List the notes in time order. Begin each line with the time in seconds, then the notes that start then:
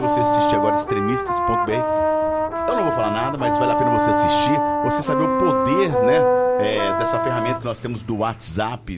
0.00 D4
0.86 G4
1.26 F4
1.69 D#4
2.50 E4
3.41 D4
5.04 C4
5.91 B3
6.77 E4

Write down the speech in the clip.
você assistir agora extremistas.br. Eu não vou falar nada, mas vale a pena você assistir, você saber o poder, né, é, dessa ferramenta que nós temos do WhatsApp,